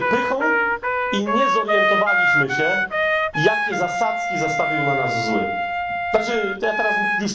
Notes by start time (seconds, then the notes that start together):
0.00 B4
0.40 A#4
0.83 B4
1.26 C#5
1.67 D#5
2.06 F5
2.48 F#5
2.90 D#5
3.33 G#5
3.71 F5
6.61 G#5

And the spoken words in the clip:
pychą i nie zorientowaliśmy się, jakie zasadzki zastawił na nas zły. Znaczy, ja teraz, już